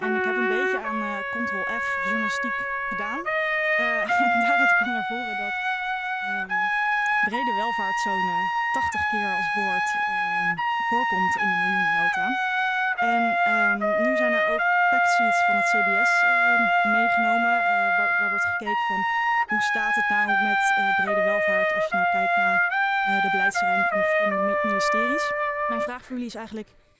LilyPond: \new Staff \with { instrumentName = "trumpet" } { \time 4/4 \tempo 4 = 74 fis'4 cis''2. | dis''4 f''4 fis''2 | gis''4 ais''2 gis''4~ | gis''4 ais''4 gis''4 fis''4 |
f''4 dis''4 f''2~ | f''2. ais''4 | gis''4 g''4 dis''4 f''4 | g''4 f''8 dis''8 d''2 | }